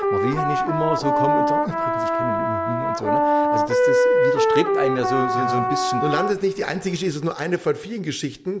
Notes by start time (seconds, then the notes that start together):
0.00 G4
0.35 F#4
0.67 E4
1.01 D4
1.68 E4
3.03 D4
3.69 B4
4.35 A4
4.65 G4
5.01 F#4